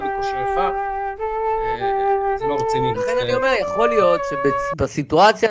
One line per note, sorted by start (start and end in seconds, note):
0.00 1.17 G4
1.18 1.77 A4
1.79 2.38 G4
2.40 2.95 A4
2.95 3.24 B4
3.28 3.58 C5
3.59 4.17 D5
4.17 4.74 C#5